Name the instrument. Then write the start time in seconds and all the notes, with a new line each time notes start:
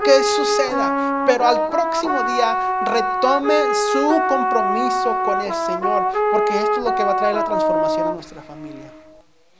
trombone
0.00 G#4
0.70 C#4
1.39 D#4
1.70 E4
2.06 F#4
3.43 G#4
4.09 F#4
5.48 E4
5.82 F#4
6.14 G#4
6.85 F#4
7.34 E4
7.49 D#4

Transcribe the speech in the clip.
que suceda, pero al próximo día retome su compromiso con el Señor, porque esto es lo que va a traer la transformación a nuestra familia.